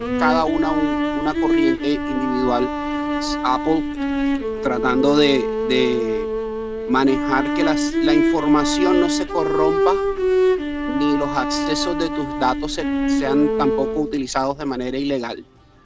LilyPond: \new Staff \with { instrumentName = "viola" } { \time 4/4 \tempo 4 = 136 b4 d'2 e'4 | d'1~ | d'4 cis'4 a2~ | a1 |
d'2 e'4 d'4~ | d'4 g'2 fis'4 | d'1~ | d'4 cis'4 a2 | }